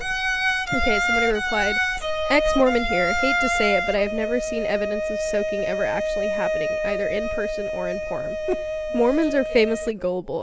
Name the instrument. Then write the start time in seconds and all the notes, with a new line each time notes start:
violin
0.00 F#5
0.66 F5
1.34 F#5
2.00 D#5
2.66 F5
3.97 D#5